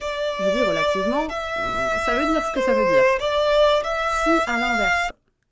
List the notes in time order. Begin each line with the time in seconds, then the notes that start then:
0.00 D5
1.28 E5
2.55 C5
3.19 D5
3.83 E5
4.47 F5